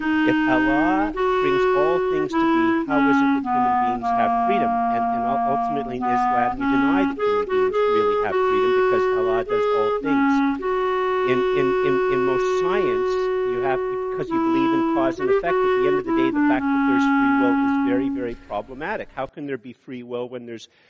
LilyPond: \new Staff \with { instrumentName = "clarinet" } { \time 4/4 \tempo 4 = 105 dis'2 fis'2 | e'4 cis'4 b4 ais4~ | ais2~ ais8 b4 cis'8~ | cis'8 gis'8 fis'8 gis'4 fis'4.~ |
fis'8 gis'4 cis'4 fis'4.~ | fis'1~ | fis'4 e'4. fis'16 g'16 fis'4 | e'8 d'8 cis'2. | }